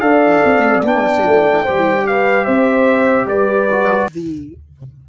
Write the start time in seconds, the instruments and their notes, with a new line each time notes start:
0.00 tuba D4, trombone A4, horn D5, trumpet F5
0.44 tuba C4
0.83 tuba B3, trombone D4, trumpet G5
1.26 tuba A3
1.62 tuba G3, trombone G4, horn C5
2.07 horn B4, trumpet F5
2.44 tuba C4, horn C5, trumpet E5
3.25 tuba G3, horn B4, trumpet D5
3.70 trombone F#4